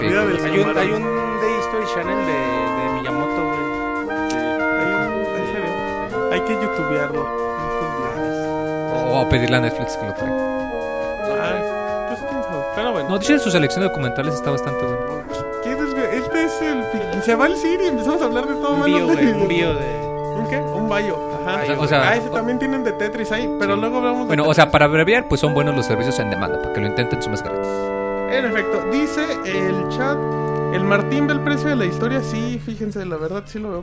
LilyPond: <<
  \new Staff \with { instrumentName = "trumpet" } { \time 4/4 \tempo 4 = 59 dis''4 d''4 c''4 f''4 | g''8 f''8 dis''4 f''4 d''4 | g''2 gis''2~ | gis''4 fis''4 d''4 e''4 |
g''4 fis''2.~ | fis''1~ | fis''4 g''4 fis''4 e''4~ | e''4 d''2. | }
  \new Staff \with { instrumentName = "horn" } { \time 4/4 ais'2~ ais'8 a'8 ais'4~ | ais'2 c''4 ais'4~ | ais'2 c''8 cis''8 dis''4 | cis''2 b'4 a'4~ |
a'1~ | a'1~ | a'4 b'4 fis'4 b'4 | a'8 e'8 fis'2. | }
  \new Staff \with { instrumentName = "trombone" } { \time 4/4 g'4 f'4 dis'4 f'4 | dis'4. d'8 c'4 f'4 | dis'2. gis'8 fis'8 | e'4 fis'2 e'4~ |
e'4 d'2.~ | d'1~ | d'1 | cis'4 a2. | }
  \new Staff \with { instrumentName = "tuba" } { \time 4/4 dis4 ais4 c'4 d'4 | dis'4 g4 a4 ais4 | dis4 dis'8 cis'8 c'8 ais8 gis4 | cis'4 ais4 b4 cis'4~ |
cis'4 d'2 d4~ | d2. d'4 | cis'4 b4 a4 g4 | a4 d2. | }
>>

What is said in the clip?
vida o- del- Hay un, hay un de History Channel de, de Miyamoto, güey. Sí. Hay un... ¿En Sí. serio? Sí. Hay que youtubearlo en estos días. Ah, está. o, o pedirle a Netflix que lo traiga. No Ah. Pues quién sabe. Pero bueno. No, de hecho, su selección de documentales está bastante buena. ¿Qué desve- Este es el... Se va al Siri y empezamos a hablar de todo Un menos bio, de güey. Un bio de... ¿Un qué? Un bayo. Ajá. O sea, ah, ese también tienen de Tetris ahí, pero Sí. luego hablamos de Bueno, o sea, para abreviar, pues son buenos los servicios en demanda, para que lo intenten su mes gratis. En efecto, dice el chat, el Martín ve el precio de la historia, sí, fíjense, la verdad sí lo veo,